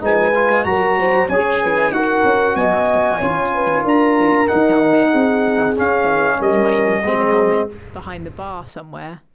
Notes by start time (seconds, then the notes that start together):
0.00 G#3 D#4 B4 G#5
0.34 F4
0.64 F#3 F#4 A#4 A#5
0.98 C5
1.28 C#4 G#4 C#5 G#5
1.62 B4
1.91 D#4 F#4 A#4 F#5
2.24 C#4
2.55 B3 D#5 G#5
3.17 C#4 F4 C#5
3.53 B4
3.82 D4 A#4 A#5
4.47 D#4 F#5
5.09 C4 G#4
5.75 C#4 F5
6.38 G3 A#4 D#5
7.03 G#3 C4 G#4